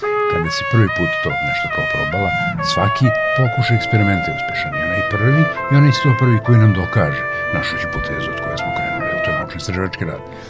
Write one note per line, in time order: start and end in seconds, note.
0.02 0.43 G#4
0.43 0.86 C#5
0.86 1.29 D#5
1.29 1.70 F5
1.70 2.11 D#5
2.11 2.53 F5
2.58 3.00 C#5
3.03 3.44 D#5
3.44 4.72 F5
4.72 5.11 D#5
5.11 5.54 D5
5.55 6.41 C5
6.44 8.58 D5
8.58 9.00 F5
9.00 9.42 D#5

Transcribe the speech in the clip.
kada si prvi put to nešto kao probala, svaki pokušaj eksperimenta je uspešan. I onaj prvi i onaj sto prvi koji nam dokaže našu hipotezu od koje smo krenuli, ali to je naučno istraživački rad.